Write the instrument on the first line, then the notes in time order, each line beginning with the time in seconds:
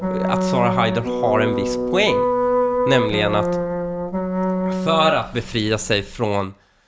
bassoon
0.00 F#3
1.02 B2
2.05 B3
3.10 F3
4.11 F#3